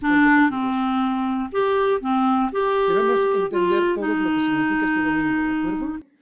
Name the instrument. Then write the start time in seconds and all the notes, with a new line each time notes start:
clarinet
0.01 D4
0.50 C4
1.52 G4
2.00 C4
2.52 G4
3.50 F4
3.98 D#4